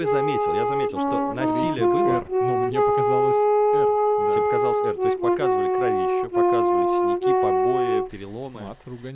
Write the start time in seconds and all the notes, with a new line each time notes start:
0.00 G#4
0.90 C#4
1.36 D#4
1.76 F4
2.26 F#4
2.71 G#4
4.94 F#4
5.17 F4
5.36 F#4
6.29 F4
7.18 F#4